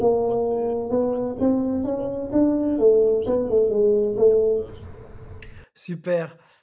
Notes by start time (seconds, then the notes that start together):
0.00 A#3
0.89 B3
1.40 C4
1.84 C#4
2.32 D4
2.78 A3
3.26 B3
3.50 A3
3.70 G#3
4.16 A3